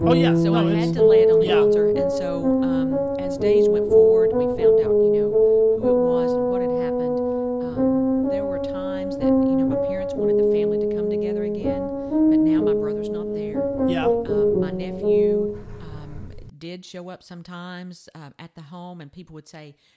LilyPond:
\new Staff \with { instrumentName = "tuba" } { \time 4/4 \tempo 4 = 124 e2 a4 gis4 | cis'4 c'4 cis'4 gis4 | a4 b8 a8 gis4 a4 | b1 |
c'4 cis'2 c'4 | cis'4 gis2. | cis'4 dis'4 gis2 | cis'8 c'8 ais8 gis8 fis4 gis4 | }